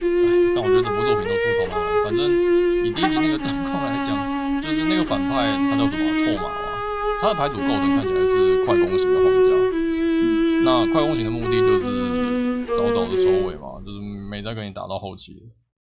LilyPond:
\new Staff \with { instrumentName = "viola" } { \time 4/4 \tempo 4 = 142 f'4. fis'8 gis'4 ais'4 | gis'4 f'2 dis'4 | cis'2. dis'4 | cis'2 dis'4 gis'4~ |
gis'2 cis'4 fis'4~ | fis'8 f'8 fis'2 e'4~ | e'2. fis'4 | b2 ais4 fis4 | }